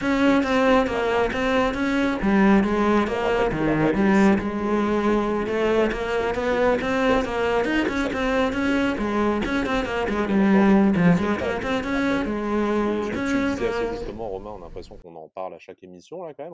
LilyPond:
\new Staff \with { instrumentName = "cello" } { \time 4/4 \tempo 4 = 137 cis'4 c'4 ais4 c'4 | cis'4 g4 gis4 ais4 | dis4 g4 gis2~ | gis8 a4 ais4 b4 c'8~ |
c'8 ais4 dis'8 cis'8 c'4 cis'8~ | cis'8 gis4 cis'8 c'8 ais8 gis8 g8~ | g4 f8 gis8 ais8 c'8 cis'4 | gis2 cis'4 ais4 | }